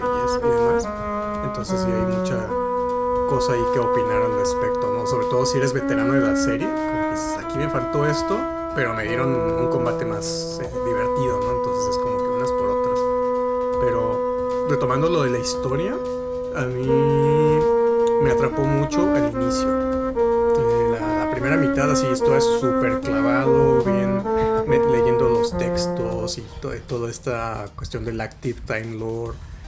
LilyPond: \new Staff \with { instrumentName = "bassoon" } { \time 4/4 \tempo 4 = 73 b8 ais8 gis4 fis4 b4~ | b2. cis'4 | dis'4 e'2 e4~ | e4 b2.~ |
b1~ | b8 ais2 dis'8 d'8 c'8~ | c'8 ais4 dis'8 cis'8 c'8 ais8 c'8 | cis'8 ais8 g8 a8 ais4 f4 | }